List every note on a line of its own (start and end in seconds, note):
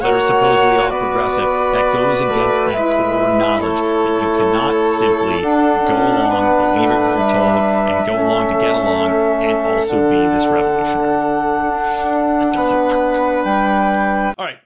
0.00 0.89 A#3
0.00 2.71 F#4
0.00 0.90 C#5
0.00 0.90 F#5
0.89 2.23 B3
0.89 3.58 B4
0.89 2.69 D5
2.28 2.73 A3
2.71 3.60 G#3
2.71 5.39 E4
2.71 3.60 E5
3.60 5.39 A3
3.60 6.29 A4
3.60 5.40 C#5
5.39 8.07 D4
5.39 5.82 D4
5.39 7.17 F#5
5.82 6.27 C#4
6.29 6.73 B3
6.29 8.06 B4
6.73 7.17 A3
7.17 8.07 G3
7.17 9.85 E5
8.06 9.87 A3
8.06 9.86 C#4
8.06 12.54 A4
9.86 11.66 D3
9.86 14.34 D4
9.86 13.44 F#5
11.68 12.54 D4
12.54 13.44 B3
12.54 14.34 B4
13.44 14.33 G3
13.44 14.33 G5